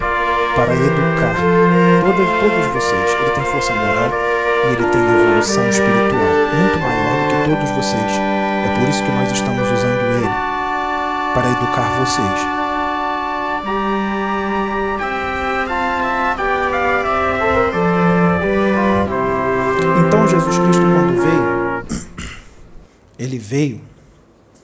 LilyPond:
<<
  \new Staff \with { instrumentName = "trumpet" } { \time 4/4 \tempo 4 = 88 d''4 c''2 f''4 | d''4 f''4 d''4 ais'4 | d''4 a''2 g''4~ | g''2. a''4~ |
a''1 | ais''2 g''4 a''4 | g''8 f''8 e''4 d''2 | c''2 a'4 ais'4 | }
  \new Staff \with { instrumentName = "viola" } { \time 4/4 ais'2 a'8 ais'8 c''4 | ais'4 c''4 ais'4 f'4 | ais'4 a'8 ais'8 c''4 b'4~ | b'2 d''2~ |
d''1~ | d''2 e''4 f''8 e''8 | d''4. c''4. b'4 | g'2 f'2 | }
  \new Staff \with { instrumentName = "trombone" } { \time 4/4 f'4 g'4 f'2~ | f'2. d'4 | g'2 fis'4 d'4~ | d'2 b'4 fis'4~ |
fis'1 | g'2. f'4 | g'4. a'16 ais'16 a'4 g'8 f'8 | e'4 c'2 cis'4 | }
  \new Staff \with { instrumentName = "cello" } { \time 4/4 ais4 e4 f4 a4 | ais4. a8 ais4. a8 | g4 d'4 d4 g4~ | g2. d'4~ |
d'1 | g2 c'2 | b4 c'4 f4 g4 | c4 e4 f4 ais,4 | }
>>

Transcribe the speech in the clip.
para educar todas, todos vocês. Ele tem força moral e ele tem evolução espiritual muito maior do que todos vocês. É por isso que nós estamos usando ele para educar vocês. Então Jesus Cristo, quando veio, ele veio